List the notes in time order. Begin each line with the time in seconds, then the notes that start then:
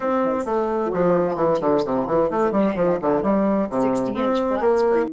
0.00 C4
0.45 A3
0.93 F3
1.35 E3
1.60 D3
1.85 C3
2.06 E3
2.30 A3
2.51 G3
2.75 F3
3.01 D3
3.22 G3
3.69 C3
4.13 C4
4.60 A#3